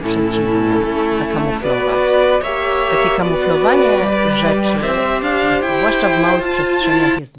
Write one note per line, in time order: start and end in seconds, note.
0.00 0.82 A2
0.00 1.60 C#4
0.00 1.62 E4
0.00 1.63 A4
0.83 1.61 A3
1.61 2.41 B3
1.61 2.42 F#4
1.61 2.41 B4
1.61 2.43 D5
2.41 3.21 A#3
2.41 3.23 G4
2.41 3.19 C#5
2.41 3.20 E5
3.19 4.00 B3
3.19 4.03 F#4
3.19 4.79 B4
3.19 4.80 D5
4.00 4.80 G3
4.00 6.43 G4
4.81 5.21 C4
4.81 7.19 C5
4.81 5.22 E5
5.22 5.61 D4
5.22 5.62 F5
5.61 6.39 E4
5.61 6.41 G5
6.39 7.19 F4
6.39 6.81 F4
6.39 7.19 A5
6.81 7.19 E4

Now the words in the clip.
przeciwnie, zakamuflować. Takie kamuflowanie rzeczy, zwłaszcza w małych przestrzeniach, jest